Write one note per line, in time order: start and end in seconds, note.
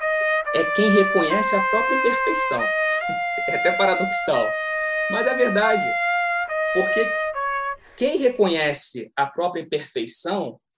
0.00 0.43 D#5
0.45 1.29 D5
1.29 2.58 C5
2.58 3.00 D#5
3.00 4.30 F5
4.33 5.61 D#5
5.61 6.48 F5
6.48 7.33 D#5
7.33 7.77 C#5